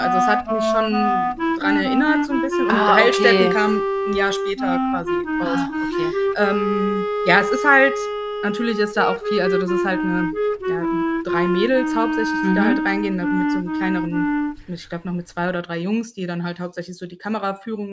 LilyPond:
\new Staff \with { instrumentName = "clarinet" } { \time 4/4 \tempo 4 = 132 b4 a4 b4 e'8 d'8 | c'8 d'8 e'8 f'8 g'2~ | g'2 c'4 f'8 dis'8 | cis'8 dis'8 f'8 g'8 gis'2~ |
gis'2.~ gis'8. ais'16~ | ais'16 gis'8 g'8 f'8 dis'4 gis'8 fis'8 e'16~ | e'8. f'4 dis'2~ dis'16~ | dis'4 d'4 dis'4 d'4 | }